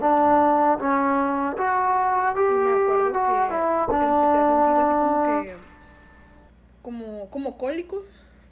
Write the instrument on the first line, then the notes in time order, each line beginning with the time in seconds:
trombone
0.00 D4
0.78 C#4
1.57 F#4
2.35 G4
3.13 F#4
3.49 E4
3.90 D4